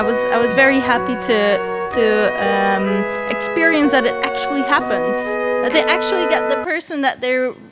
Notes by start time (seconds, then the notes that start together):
0.00 B3 F#4 B4 D#5
0.93 F#3 C#5
1.45 A#4
1.91 B3 B4 D#5
2.41 A#3
2.84 G#3 G#4 E5
3.81 A#3 F#4 C#5 F#5
4.76 B3 B4 D#5
5.25 G#4
5.70 A4 B4 D#5